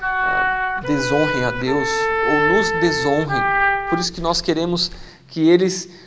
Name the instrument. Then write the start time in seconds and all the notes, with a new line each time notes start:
oboe
0.00 F#4
0.83 B4
1.66 A4
3.28 G4